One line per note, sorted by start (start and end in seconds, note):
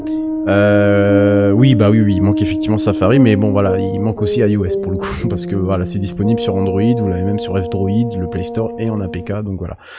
0.00 1.03 D#4
1.05 2.07 D4
2.07 3.08 D#4
3.08 3.60 C4
3.63 4.15 A#3
4.16 4.65 G#3
4.65 5.17 G3
5.20 6.21 F3
6.21 9.31 A#3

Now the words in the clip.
Euh, oui, bah oui, oui, il manque effectivement Safari, mais bon, voilà, il manque aussi iOS pour le coup, parce que voilà, c'est disponible sur Android, vous l'avez même sur F-Droid, le Play Store et en APK, donc voilà,